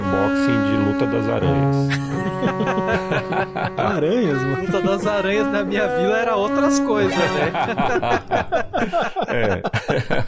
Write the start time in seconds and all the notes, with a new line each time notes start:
0.00 C#4
1.41 C#3
2.14 F#3
4.30 F#4
4.64 F4
5.02 D#4
5.32 C#4
5.72 B3
6.43 C#4
7.12 F#3